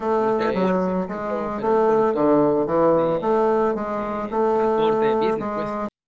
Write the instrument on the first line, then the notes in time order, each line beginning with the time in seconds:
bassoon
0.00 A3
0.54 F#3
1.07 G#3
1.61 A3
2.14 D3
2.66 E3
3.21 A3
3.75 G#3
4.31 A3
5.39 G#3